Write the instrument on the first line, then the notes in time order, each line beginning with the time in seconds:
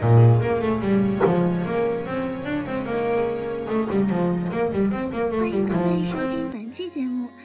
double bass
0.01 A#2
0.41 A#3
0.61 A3
0.81 G3
1.25 F3
1.65 A#3
2.05 C4
2.44 D4
2.66 C4
2.85 A#3
3.68 A3
3.90 G3
4.09 F3
4.51 A#3
4.72 G3
4.91 C4
5.12 A#3
5.31 A3
5.51 G3
5.72 F3
6.13 C4